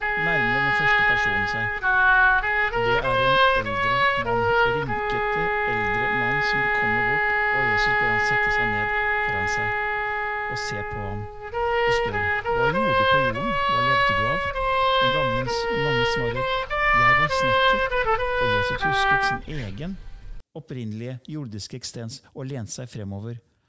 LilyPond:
\new Staff \with { instrumentName = "oboe" } { \time 4/4 \tempo 4 = 99 gis'2. fis'4 | gis'8 ais'8 c''4 cis''4 ais'4 | gis'1~ | gis'1~ |
gis'2. ais'4 | gis'8 ais'8 c''4 cis''2 | c''4. ais'4. c''8 d''8~ | d''8 c''4 b'16 a'16 b'4 g'4 | }